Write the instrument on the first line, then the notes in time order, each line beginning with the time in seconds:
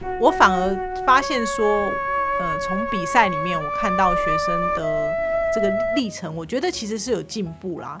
flute
0.01 F#4
1.19 C#5
3.59 D5
4.81 E5